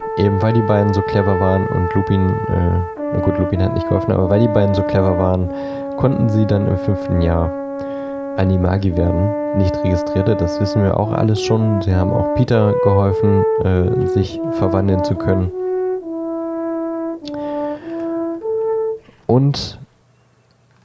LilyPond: \new Staff \with { instrumentName = "horn" } { \time 4/4 \tempo 4 = 101 a'1~ | a'4 d'4 e'4 d'4~ | d'4 cis'2.~ | cis'2. d'4~ |
d'2~ d'8 e'8 fis'8 e'8 | d'4 b'4 a'4 fis'4 | e'4 d'8 e'8 fis'4 e'4~ | e'4 d'4 e'4 a'4 | }